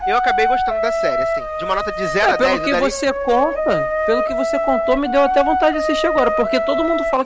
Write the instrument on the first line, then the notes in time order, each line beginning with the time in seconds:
flute
0.00 F#5
0.69 E5
1.39 D#5
2.88 C#5
3.55 D#5
4.27 E5
5.02 F#5
5.72 D#5
6.42 E5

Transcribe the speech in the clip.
eu acabei gostando da série, assim. De uma nota de 0 É, a 10, pelo que daria- você conta, pelo que você contou, me deu até vontade de assistir agora, porque todo mundo fala